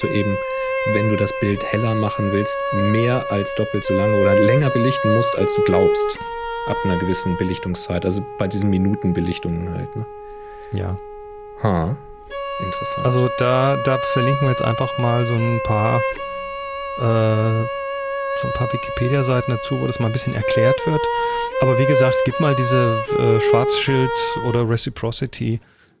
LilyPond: \new Staff \with { instrumentName = "violin" } { \time 4/4 \tempo 4 = 78 c''2 cis''2~ | cis''4 c''4 cis''4 gis'4 | ais'2 gis'2~ | gis'1 |
cis''1 | c''4 cis''2.~ | cis''2~ cis''8 c''8 ais'4 | c''4 cis''4 gis'4 ais'4 | }